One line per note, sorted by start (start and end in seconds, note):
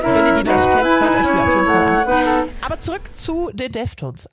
0.00 0.44 C#4
0.00 0.41 E4
0.00 0.43 A#4
0.00 0.42 E5
0.42 0.81 D#4
0.42 0.81 F#4
0.42 1.25 B4
0.42 0.83 F#5
0.81 1.00 E4
0.81 2.03 E4
0.81 1.64 G#5
1.00 1.21 D#4
1.23 1.43 C#4
1.23 2.06 C#5
1.44 1.64 B3
1.65 2.04 A3
1.65 2.47 F#5
2.04 2.45 B3
2.04 2.46 D#4
2.04 2.25 B4
2.25 2.45 A4